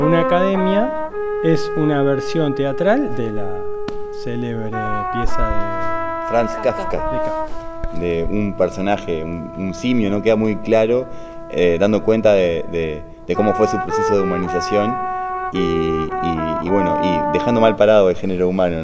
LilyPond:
\new Staff \with { instrumentName = "trombone" } { \time 4/4 \tempo 4 = 108 c'4 dis'4 gis'2~ | gis'1~ | gis'8 fis'4 e'2~ e'8~ | e'8 dis'4 e'2~ e'8~ |
e'1~ | e'1 | fis'4 a'8 g'8 fis'2 | g'4 fis'8 e'8 d'2 | }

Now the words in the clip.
una academia es una versión teatral de la célebre pieza de Franz Kafka. De, Kafka. de un personaje, un, un, simio, no queda muy claro, eh, dando cuenta de, de, de cómo fue su proceso de humanización y, y, y, bueno, y dejando mal parado el género humano,